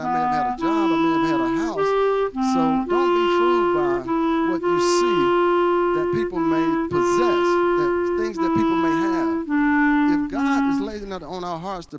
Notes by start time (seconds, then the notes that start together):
0.00 B3
0.57 E4
1.74 G4
2.32 C4
2.86 F4
4.04 E4
4.59 F4
6.32 E4
6.89 F4
8.34 E4
9.45 D4
10.29 C#4